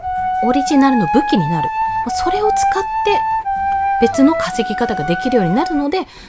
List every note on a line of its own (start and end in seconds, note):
0.00 0.69 F#5
0.69 1.36 G#5
1.36 2.05 A5
2.06 2.40 F#5
2.42 2.73 G5
2.73 3.42 A5
3.44 4.12 G5
4.12 4.45 E5
4.45 5.83 F#5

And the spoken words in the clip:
オリジナルの武器になる。それを使って別の稼ぎ方ができるようになるので